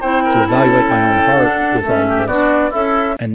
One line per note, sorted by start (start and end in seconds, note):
0.00 0.47 C4
0.00 1.38 E4
0.00 0.23 C5
0.00 0.46 G5
0.25 0.47 A#4
0.47 1.35 C#4
0.47 2.05 A4
0.47 0.89 A5
0.89 1.34 G5
1.34 1.80 D4
1.34 1.83 D4
1.34 1.79 F#5
1.81 2.26 A3
1.81 2.29 C#4
1.81 2.26 E5
2.09 2.26 G4
2.26 2.71 B3
2.26 2.71 D4
2.26 2.70 F#4
2.26 2.71 D5
2.70 3.17 C#4
2.70 3.15 E4
2.70 3.17 A4
2.70 3.17 E5